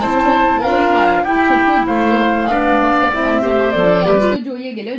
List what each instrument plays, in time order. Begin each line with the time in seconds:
0.00 double bass C4, clarinet E4, oboe C5, flute A5
0.60 double bass D4, clarinet F4, oboe A#4, flute F5
1.23 double bass E4, clarinet E4, oboe G4, flute G5
1.86 double bass A3, oboe C5, flute F5
2.48 double bass B3, clarinet D4, oboe D5
3.12 double bass C4, clarinet E4, flute E5
3.41 clarinet G4, oboe C5
3.70 double bass F3, clarinet A4, flute D5
4.05 double bass G3, clarinet G4, oboe B4
4.20 clarinet F4